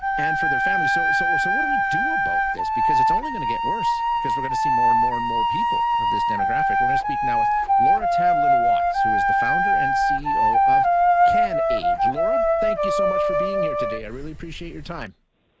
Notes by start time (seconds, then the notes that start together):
0.00 G5
2.56 A5
3.21 A#5
4.49 A5
5.10 A#5
6.37 G5
7.02 G#5
7.67 G5
8.00 F5
8.92 G5
10.24 A5
10.53 G5
10.84 F5
11.48 E5
11.81 F5
11.97 G5
12.15 E5
12.76 D5